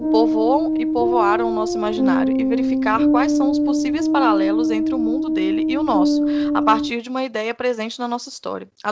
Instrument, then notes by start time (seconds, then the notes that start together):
tuba
0.00 D#4
0.99 F4
1.96 C4
2.96 D4
3.94 D#4
5.91 D4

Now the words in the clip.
povoam e povoaram o nosso imaginário e verificar quais são os possíveis paralelos entre o mundo dele e o nosso, a partir de uma ideia presente na nossa história, a